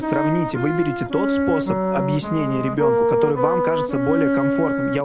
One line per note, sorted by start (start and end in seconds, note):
0.00 0.54 D#4
0.54 1.09 F4
1.09 1.65 C#4
1.65 2.20 F#3
2.21 2.77 G#3
2.78 3.33 A#3
3.34 3.88 B3
3.88 4.99 C#4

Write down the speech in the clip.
сравните, выберите тот способ объяснения ребенку, который вам кажется более комфортным. Я